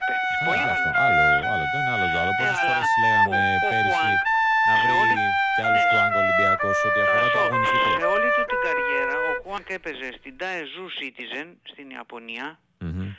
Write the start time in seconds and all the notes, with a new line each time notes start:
0.00 F#5
0.93 F5
1.42 F#5
2.57 G5
2.81 A5
3.31 G5
4.25 A5
5.15 G5
5.63 F5
6.10 E5
6.58 D5
7.52 C5
8.01 D5
8.48 B4